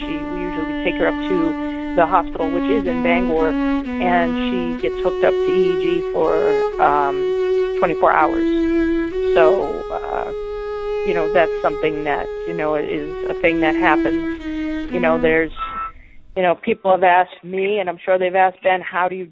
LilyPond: \new Staff \with { instrumentName = "viola" } { \time 4/4 \tempo 4 = 125 d'1~ | d'4 cis'4 b4 cis'4 | b2 fis'2~ | fis'4 gis'4 fis'2~ |
fis'4 e'2 fis'4 | gis'1~ | gis'2. fis'4 | e'2 dis'4 b4 | }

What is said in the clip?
she we usually take her up to the hospital, which is in Bangor, and she gets hooked up to EEG for um 24 hours. So, uh you know, that's something that you know is a thing that happens. You know, there's you know, people have asked me, and I'm sure they've asked Ben, how do you